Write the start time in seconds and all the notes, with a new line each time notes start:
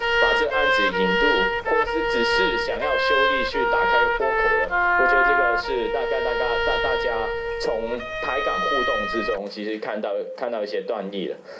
0.00 A#4
0.50 C5
0.92 A#4
1.64 A4
1.85 A#4
2.80 C5
3.52 A#4
4.20 A4
4.69 F4
5.63 A#4
7.98 D#5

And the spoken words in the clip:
把这案子引渡，或是只是想要修例去打开一个破口了？我觉得这个是大概大概大大家从台港互动之中，其实看到看到一些断裂了。